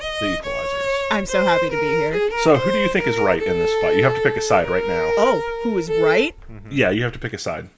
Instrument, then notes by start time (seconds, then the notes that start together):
violin
0.00 D#5
0.43 C#5
1.28 C5
1.70 A#4
2.12 G#4
2.30 A#4
2.54 C5
2.96 A#4
3.38 A4
4.62 A#4
5.86 A4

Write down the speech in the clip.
the Equelizers. I'm so happy to be here. So, who do you think is right in this fight? You have to pick a side right now. Oh, who is right? Mm-hmm. Yeah, you have to pick a side.